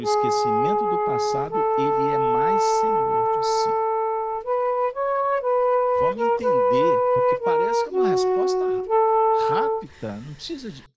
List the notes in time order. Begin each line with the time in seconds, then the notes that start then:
0.00 G#4
1.49 A4
4.43 B4
4.92 C#5
5.41 B4
6.15 A#4
6.40 B4
7.38 A#4
7.88 F#4
8.86 A4